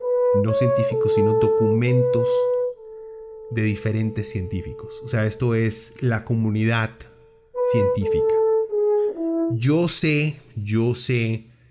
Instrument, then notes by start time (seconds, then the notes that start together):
horn
0.00 B4
0.45 C#5
0.90 A4
1.84 B4
2.76 A4
7.54 B4
8.01 A4
8.69 G#4
9.15 E4